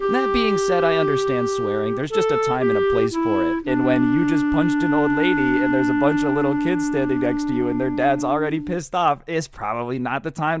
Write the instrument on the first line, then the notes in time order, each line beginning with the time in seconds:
clarinet
0.00 G4
2.09 A4
2.58 G4
3.10 E4
3.62 D4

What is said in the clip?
That being said, I understand swearing. There's just a time and a place for it. And when you just punched an old lady and there's a bunch of little kids standing next to you and their dad's already pissed off, it's probably not the time